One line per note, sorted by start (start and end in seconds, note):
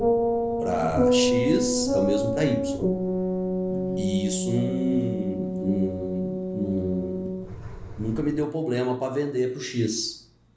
0.00 0.92 A#3
0.96 1.86 B3
1.86 2.78 C#4
2.82 7.43 F#3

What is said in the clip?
para X é o mesmo para Y. Uhum. E isso não, não, não, nunca me deu problema para vender para o X.